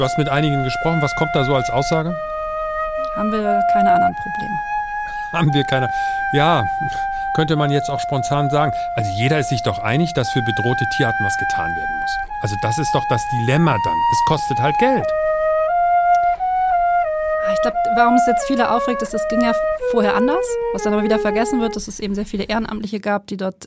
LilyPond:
\new Staff \with { instrumentName = "flute" } { \time 4/4 \tempo 4 = 88 f''2. dis''4~ | dis''4 f''4 gis''2 | g''2. f''4~ | f''2. g''4~ |
g''2 gis''2 | ais''4 gis''4 dis''4 f''4 | fis''8 f''8 dis''4 f''4 cis''4 | dis''4 b'4 ais'8 gis'4. | }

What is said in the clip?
Du hast mit einigen gesprochen. Was kommt da so als Aussage? Haben wir keine anderen Probleme. Haben wir keine. Ja, könnte man jetzt auch spontan sagen. Also jeder ist sich doch einig, dass für bedrohte Tierarten was getan werden muss. Also das ist doch das Dilemma dann. Es kostet halt Geld. Ah, Ich glaube, warum es jetzt viele aufregt, ist, es ging ja vorher anders. Was dann aber wieder vergessen wird, dass es eben sehr viele Ehrenamtliche gab, die dort